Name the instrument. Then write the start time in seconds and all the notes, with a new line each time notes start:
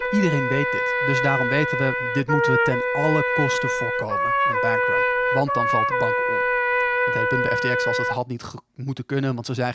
trumpet
0.00 B4
2.28 A#4
2.70 B4
4.09 C#5
4.53 B4
5.47 C#5
5.90 B4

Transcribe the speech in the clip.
Iedereen weet dit. Dus daarom weten we, dit moeten we ten alle kosten voorkomen, een bankrun. Want dan valt de bank om. Het hele punt bij FTX was, het had niet ge- moeten kunnen, want ze zijn